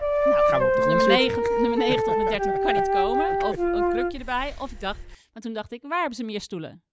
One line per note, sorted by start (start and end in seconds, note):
0.00 0.59 D5
0.59 1.17 C5
1.17 1.76 A#4
1.76 2.35 A4
2.38 3.55 G4
3.55 4.14 F4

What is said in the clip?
nou, Gaan we op de grond nummer, 9, nummer 9 tot met 13 kan niet komen. Of een krukje erbij. Of ik dacht, maar toen dacht ik, waar hebben ze meer stoelen?